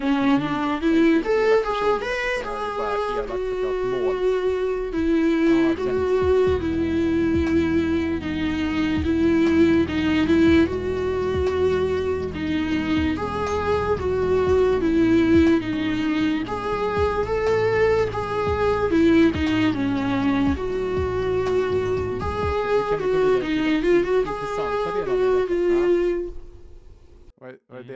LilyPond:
\new Staff \with { instrumentName = "viola" } { \time 4/4 \tempo 4 = 73 cis'8 d'8 e'8 a'8 gis'8 b'8 gis'4 | fis'2 e'4 fis'4 | e'2 dis'4 e'4 | dis'8 e'8 fis'2 dis'4 |
gis'4 fis'4 e'4 dis'4 | gis'4 a'4 gis'4 e'8 dis'8 | cis'4 fis'2 gis'4 | fis'8 dis'8 f'16 fis'16 gis'4 fis'8 f'4 | }